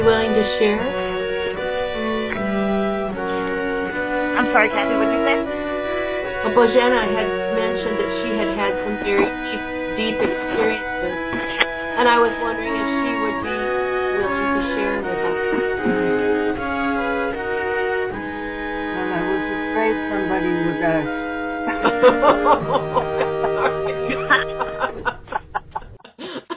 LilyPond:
<<
  \new Staff \with { instrumentName = "clarinet" } { \time 4/4 \tempo 4 = 77 d''4 cis''4 d''4 e''4 | fis''2 e''4 d''4 | cis''2. b'4~ | b'4~ b'16 fis''4 gis''4.~ gis''16~ |
gis''16 ais''4 gis''2 fis''8.~ | fis''4~ fis''16 f''4 fis''4 gis''8.~ | gis''2. f''4~ | f''4 dis''2. | }
  \new Staff \with { instrumentName = "viola" } { \time 4/4 b'4. ais'8 b'2 | ais'4 b'4. ais'8 b'4~ | b'4 ais'2 b'4~ | b'1~ |
b'16 cis''4 dis''4 cis''8 b'8 ais'8.~ | ais'16 gis'4 cis''8 b'8 ais'4 b'8.~ | b'1 | ais'8 gis'8 g'2. | }
  \new Staff \with { instrumentName = "cello" } { \time 4/4 fis'2. g'4 | cis'4 d'4 e'4 fis'4~ | fis'2 e'4 dis'4~ | dis'2~ dis'16 e'4.~ e'16~ |
e'4~ e'16 fis'4 f'4 fis'8.~ | fis'16 dis'4 gis'4 fis'4 dis'8.~ | dis'1 | d'4 ais2. | }
  \new Staff \with { instrumentName = "double bass" } { \time 4/4 b4 fis4 b8 a8 g4 | fis4 b4 cis'4 d'8 e'8 | fis'4 fis2 b4~ | b2~ b16 e'4 dis'8.~ |
dis'16 cis'4 b4 cis'4 dis'8.~ | dis'16 c'4 cis'4 dis'4 gis8.~ | gis1 | ais4 dis2. | }
>>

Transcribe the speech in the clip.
willing to share? I'm sorry, Kathy. What did you say? Well, Bojana had mentioned that she had had some very deep, deep experiences, and I was wondering if she would be willing to share with us. Well, I was afraid somebody would ask. oh, I'm sorry.